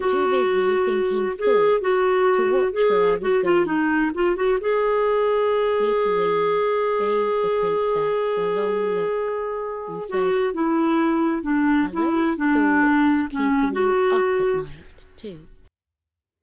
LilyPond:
\new Staff \with { instrumentName = "clarinet" } { \time 4/4 \tempo 4 = 131 fis'2. gis'4 | fis'2 gis'4 fis'8 f'8 | dis'4 f'8 fis'8 gis'2~ | gis'1~ |
gis'1~ | gis'2 fis'4 e'4~ | e'4 d'4 e'4 d'4~ | d'4 cis'4 fis'2 | }